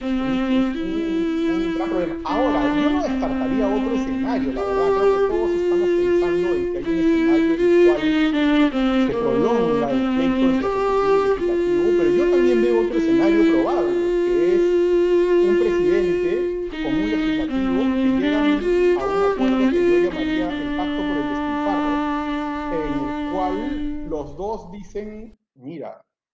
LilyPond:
\new Staff \with { instrumentName = "viola" } { \time 4/4 \tempo 4 = 79 c'4 e'2 d'4 | c'2 g'4 f'4~ | f'4 e'4 f'8 dis'8 d'8 c'8 | ais4 c'4 g'4 f'4~ |
f'4 e'4 f'2~ | f'2 dis'4 c'4 | d'8 f'8 g'8 c'8 f'8 dis'8 d'4~ | d'1 | }